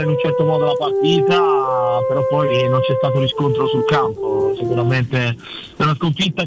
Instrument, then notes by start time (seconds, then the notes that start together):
horn
0.00 B4
0.81 G4
1.64 C5
3.32 A4
4.16 G4
4.56 F4